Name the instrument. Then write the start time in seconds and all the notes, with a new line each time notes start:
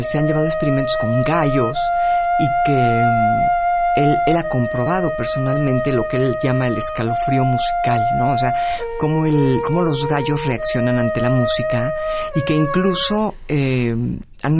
flute
0.00 D#5
1.73 F5
4.40 D#5
7.04 F5
8.78 A#4
10.56 D#5
12.31 C#5